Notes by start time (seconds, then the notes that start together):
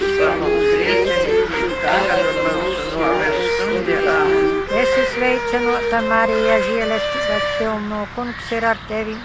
0.00 G4
0.43 G#4
0.85 A#4
1.05 C5
1.26 A4
1.52 A#4
1.67 C5
2.97 A#4
3.85 G4
4.67 C5
5.11 A#4
5.97 C5
6.80 D5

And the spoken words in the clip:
par mums griecinīkiem, tagad un mūsu novērs stundījā. Esi sveicināta Marija, žēlestības pilno, kungs ir ar tevi.